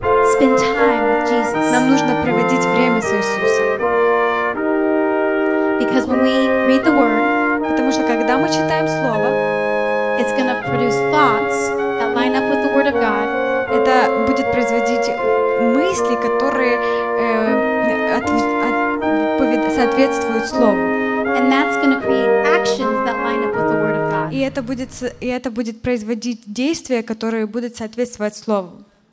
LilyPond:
<<
  \new Staff \with { instrumentName = "trumpet" } { \time 4/4 \tempo 4 = 79 f''2 g''4 f''4 | dis''4 d''4 ais'2 | dis''4 f''4 g''2 | gis''2 f''4. fis''8 |
gis''4 fis''4 f''2~ | f''4 d''2 dis''4 | f''4 g''2 dis''4 | f''4 dis''4 c''4 ais'4 | }
  \new Staff \with { instrumentName = "horn" } { \time 4/4 c''4 ais'2 a'4 | ais'8 c''8 ais'4 g'2 | c''4 ais'2. | c''2 gis'2~ |
gis'4 ais'8 c''8 cis''2 | c''4 ais'2~ ais'8 a'8 | ais'2. gis'4~ | gis'4 ais'4 gis'2 | }
  \new Staff \with { instrumentName = "trombone" } { \time 4/4 f'8 c'8 d'4 dis'8 d'8 c'4 | g'4 f'4 dis'2 | g'4 f'4 dis'2~ | dis'2 cis'2 |
dis'4 cis'4 c'4 ais4 | f'2. dis'4 | f'4 dis'4 cis'4 dis'4 | cis'4 ais4 c'8 cis'8 dis'4 | }
  \new Staff \with { instrumentName = "tuba" } { \time 4/4 a4 ais4 dis4 f4 | g8 a8 ais4 dis'2 | c'4 d'4 dis'4 dis4 | gis2 cis4 cis'4 |
c'4 ais4 a4 ais4 | a4 ais2 c'4 | d'4 dis'4 ais4 c'4 | cis'4 g4 gis4 dis4 | }
>>